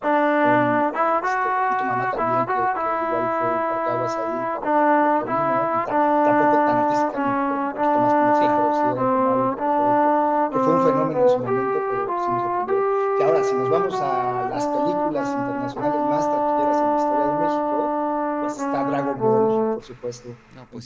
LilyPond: \new Staff \with { instrumentName = "trombone" } { \time 4/4 \tempo 4 = 97 d'4. e'8 fis'4. e'8 | fis'8 e'2. d'8~ | d'8 e'4 d'2 cis'8~ | cis'8 d'2 c'4 d'8~ |
d'4 c'4 b8 g'4 f'8~ | f'8 g'2 fis'4 d'8~ | d'8 cis'4 d'2~ d'8~ | d'2 cis'4 a4 | }